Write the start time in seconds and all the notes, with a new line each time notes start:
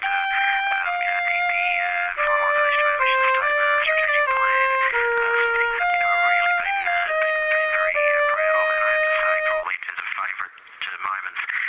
0.02 G5
0.84 F5
2.16 D5
2.99 C5
3.41 D5
3.86 D#5
4.07 D5
4.26 C5
4.92 A#4
5.78 F5
6.64 G5
6.85 F5
7.07 D#5
7.94 D5
8.36 D#5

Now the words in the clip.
uh, um, you know the the uh, finalisation of our mission statement and strategic plan. Uh, some things that you know I've really been uh, been been very uh, proud of, and I have to say probably in terms of favourite uh, moments